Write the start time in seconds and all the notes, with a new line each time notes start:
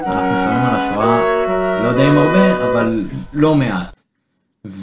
0.00 F#3 C#4 A#4 F#5
0.49 G#3 B4
0.97 A#3 F#4 C#5 E5
1.46 F#3 A#4
1.94 B3 B4 D#5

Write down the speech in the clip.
אנחנו שומעים על השואה, לא יודע אם הרבה, אבל לא מעט.